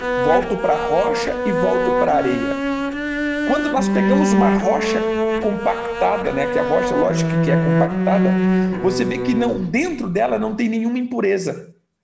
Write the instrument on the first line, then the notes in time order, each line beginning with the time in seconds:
cello
0.00 B3
0.44 A#3
1.28 B3
2.09 C#4
2.92 D4
3.76 G3
4.60 A3
5.42 A#3
6.27 B3
7.08 E3
7.89 F#3
8.77 B2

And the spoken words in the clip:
Volto para a rocha e volto para a areia. Quando nós pegamos uma rocha compactada, né, que é a rocha, lógico que é compactada, você vê que não dentro dela não tem nenhuma impureza.